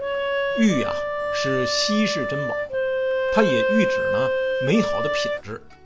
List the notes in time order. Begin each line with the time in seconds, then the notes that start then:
0.00 C#5
0.68 D5
2.69 C5
4.71 D5